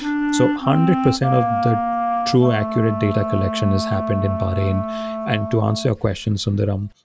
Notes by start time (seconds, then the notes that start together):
0.00 D4
0.59 C4
1.20 A#3
2.40 A3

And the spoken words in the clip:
So 100% of the true accurate data collection has happened in Bahrain. And to answer your question, Sundaram,